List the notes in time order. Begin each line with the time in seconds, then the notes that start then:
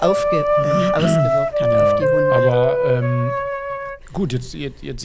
0.00 D5
1.00 E5
1.51 D5
2.00 C5
2.50 B4
3.00 C#5